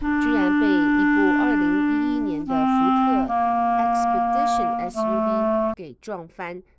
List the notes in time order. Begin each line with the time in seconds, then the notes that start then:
0.01 D4
2.47 C4
3.27 A#3
4.94 A3